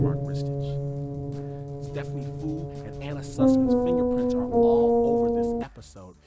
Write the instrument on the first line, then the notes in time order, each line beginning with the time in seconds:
tuba
0.00 C#3
3.38 C4
3.65 B3
4.51 A#3